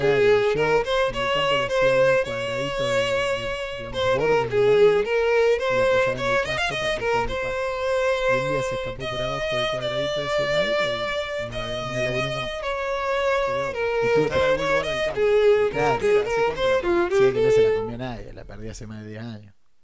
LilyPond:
\new Staff \with { instrumentName = "violin" } { \time 4/4 \tempo 4 = 107 gis'4 ais'8 c''8 cis''4 c''4 | cis''2. c''8 ais'8 | gis'4 ais'4 c''4 cis''8 dis''16 f''16 | dis''8 ais'8 c''2. |
dis''4. d''2~ d''8~ | d''8 dis''2 cis''4.~ | cis''8 ais'4 c''8 cis''8 dis''8 gis'4 | ais'8 gis'8 ais'8 c''8 f'8 g'8 a'4 | }